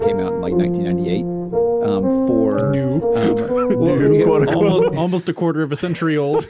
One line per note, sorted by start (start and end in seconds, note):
0.00 0.50 A#3
0.51 1.51 F3
1.52 2.02 A#3
2.02 2.50 C4
2.50 3.00 C#4
3.01 3.47 A#3
3.47 3.97 B3
3.99 4.48 G#3
4.48 4.73 E3
4.73 4.98 F#3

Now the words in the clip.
came out in like 1998 um for New. um New, yeah, quote, unquote. almost almost a quarter of a century old.